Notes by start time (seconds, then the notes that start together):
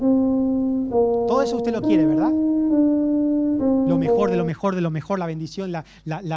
0.00 C4
0.91 A#3
1.82 D#4
2.69 D4
3.59 C4
4.04 A#3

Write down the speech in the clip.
Todo eso usted lo quiere, ¿verdad? Lo mejor de lo mejor de lo mejor, la bendición, la,